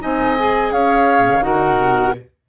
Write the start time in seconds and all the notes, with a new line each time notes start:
0.00 C4 D#4 D#5 G#5
0.38 G#4
0.71 C#4 C#5 F5
1.40 D#4 F#4 A#4 F#5